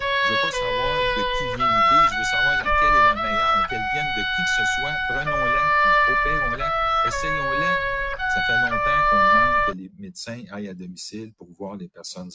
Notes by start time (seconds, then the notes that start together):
0.00 C#5
0.52 B4
1.59 E5
2.11 F#5
2.65 D5
3.15 E5
3.68 F#5
5.25 D5
6.59 E5
7.11 C#5
8.18 F#5
8.70 D5